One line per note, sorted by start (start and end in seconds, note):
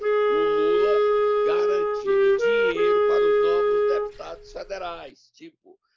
0.00 2.04 G#4
2.04 2.38 G4
2.38 2.72 A#4
2.74 4.10 G#4